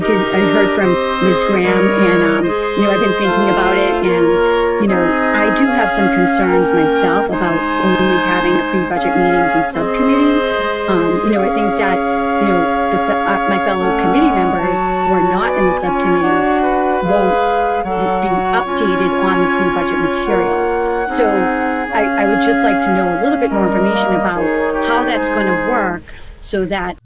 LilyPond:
<<
  \new Staff \with { instrumentName = "flute" } { \time 4/4 \tempo 4 = 74 dis''1 | f''4 cis''4 dis''4 f''4 | g''4 gis''2 f''4 | dis''2 f''2~ |
f''4 fis''4 a''4 gis''4 | fis''4 f''4 fis''4 gis''4~ | gis''4 fis''2 f''4~ | f''4 dis''4 cis''4 c''4 | }
  \new Staff \with { instrumentName = "oboe" } { \time 4/4 ais'4 c''4 cis''4 c''4~ | c''4 ais'4 gis'2 | ais'4 c''2 gis'4 | c''2 cis''2~ |
cis''2. d''8 cis''8~ | cis''8 b'4. cis''2~ | cis''2 gis'2~ | gis'4 ais'4 gis'8 g'8 gis'4 | }
  \new Staff \with { instrumentName = "clarinet" } { \time 4/4 g'4. gis'8 ais'4 gis'4 | f'2 dis'4 cis'4~ | cis'4 dis'2 cis'4 | gis'1~ |
gis'4 cis'4 fis'4. f'8 | fis'4 gis'4 a'8 fis'8 f'4~ | f'2 dis'4 cis'4~ | cis'4. ais8 dis'2 | }
  \new Staff \with { instrumentName = "bassoon" } { \time 4/4 dis'8 d'8 c'4 g4 gis4 | a4 ais4 c'4 cis'4 | ais4 gis2 cis'4 | c'4 gis4 cis'2~ |
cis'4 a8 gis8 fis4 b8 cis'8 | d'4 gis4 fis4 cis'4~ | cis'4 ais4 c'4 cis'4~ | cis'4 g4 dis4 gis4 | }
>>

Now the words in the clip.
did I heard from Ms. Graham, and um, you know, I've been thinking about it, and you know, I do have some concerns myself about only having a pre-budget meetings and subcommittee. Um, you know, I think that you know the uh, my fellow committee members who are not in the subcommittee won't be updated on the pre-budget materials. So I, I, would just like to know a little bit more information about how that's going to work so that